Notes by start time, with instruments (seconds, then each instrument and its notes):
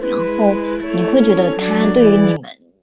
0.00 cello G#3, viola E4, clarinet B4, horn B4
0.80 cello A3, horn A4, clarinet C#5
1.17 cello C#4
1.56 cello F#3, viola D4, clarinet D5
1.97 cello E3, viola E4, horn G#4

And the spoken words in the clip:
然后你会觉得他对于你们